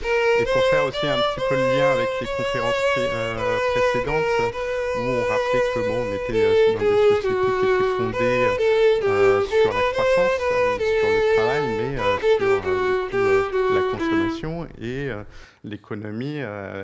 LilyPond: \new Staff \with { instrumentName = "violin" } { \time 4/4 \tempo 4 = 133 ais'4 c''4 d''4 c''4~ | c''4 cis''2~ cis''8 b'8~ | b'4 ais'4 b'2~ | b'2 a'4 gis'4 |
fis'2 b'4 a'4 | g'4 a'8 b'8 c''4 b'4 | a'2~ a'8 b'8 a'8 g'8 | fis'4 g'4 fis'4 e'4 | }